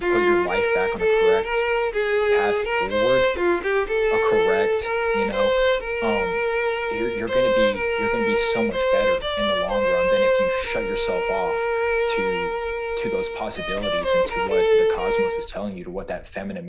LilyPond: \new Staff \with { instrumentName = "violin" } { \time 4/4 \tempo 4 = 124 f'4 ais'4 a'4 ais'4 | gis'4. ais'8 c''4 f'8 g'8 | a'2 ais'4 c''4 | ais'2. c''4 |
ais'2 c''4 d''4 | c''2 ais'2~ | ais'1 | dis''8 d''8 c''8 ais'8 a'4 ais'4 | }